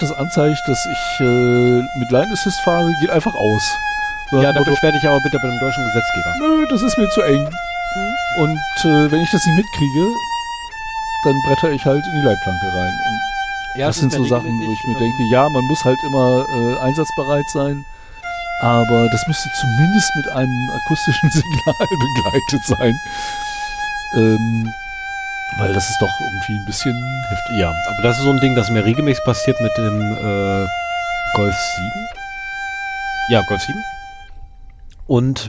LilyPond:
\new Staff \with { instrumentName = "violin" } { \time 4/4 \tempo 4 = 56 f''2 g''4 gis''4 | g''4 f''4 dis''4 f''4 | g''8 gis''8 ais''4 a''4 g''4~ | g''4 a''2.~ |
a''4 f''4 g''4 gis''4 | ais''4 gis''2 g''4~ | g''4 f''2 dis''4 | f''2 g''2 | }